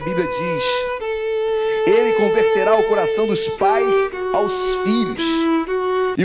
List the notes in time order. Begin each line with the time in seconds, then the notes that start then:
0.00 B4
1.00 A4
3.59 G4
4.11 F#4
5.17 E4
5.67 F#4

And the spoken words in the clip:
Bíblia diz. Ele converterá o coração dos pais aos filhos, e